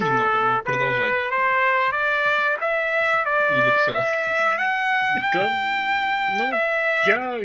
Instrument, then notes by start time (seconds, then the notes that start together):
trumpet
0.00 A4
0.65 B4
1.30 C5
1.92 D5
2.61 E5
3.25 D5
3.94 E5
4.57 F#5
5.22 G5
6.52 E5